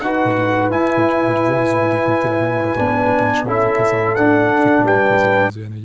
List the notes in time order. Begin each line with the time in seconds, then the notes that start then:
0.00 D#4 F#4 B4 F#5
0.68 E4 G#5
2.77 B3 D4
3.46 C#4 E4 A4 E5
4.15 D4 F#5
4.82 G3 B4 G5